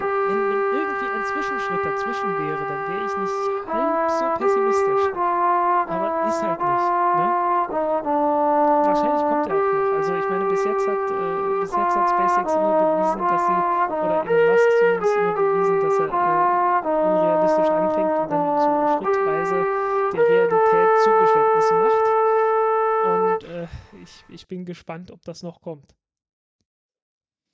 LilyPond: \new Staff \with { instrumentName = "trombone" } { \time 4/4 \tempo 4 = 82 g'1~ | g'4 e'4 g'4 f'4 | e'4 f'4. dis'8 d'4~ | d'4 g'2. |
f'4 dis'4 f'4 dis'8 ais'8~ | ais'8 gis'8 g'4 f'4 dis'4~ | dis'4 d'4 g'4. ais'8 | a'1 | }